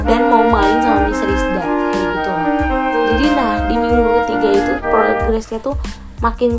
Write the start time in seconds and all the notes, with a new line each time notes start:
0.00 A#3 D4 A#4 F5
0.55 D#4 G5
0.83 D4
1.09 C4 C5 G#5
1.60 D4 F4 A#4
2.14 D#4 G5
2.41 D4
2.68 C4 C5
2.92 A#3
3.22 G#3 F5
3.72 A#3 A#4
4.25 A#2 D4
4.54 G#4
4.79 D#3 A#3 G4 D#5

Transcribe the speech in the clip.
dan mau main sama Miss Rizda kayak gitu loh. Jadi nah di minggu ketiga itu progresnya tuh makin